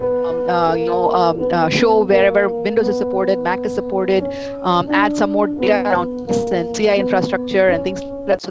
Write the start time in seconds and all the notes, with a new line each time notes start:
0.00 B3
0.67 A#3
1.39 B3
2.10 A#3
2.79 B3
4.18 C#4
4.87 D4
5.58 B3
6.27 A#3
6.95 B3
7.68 C#4